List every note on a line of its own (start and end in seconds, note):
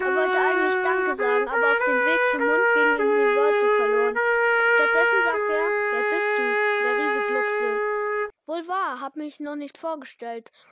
0.00 1.17 F#4
1.18 1.48 G#4
1.51 1.79 A#4
1.79 2.39 B4
2.39 2.98 A#4
2.98 4.14 G#4
4.14 5.33 A#4
5.33 8.30 G#4